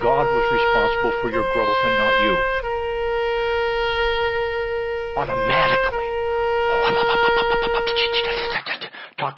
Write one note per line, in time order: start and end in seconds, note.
0.00 1.32 A#4
1.32 2.63 C5
2.63 5.26 A#4
5.27 5.91 C5
5.91 8.55 A#4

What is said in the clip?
God was responsible for your growth and not you. Automatically. Talk,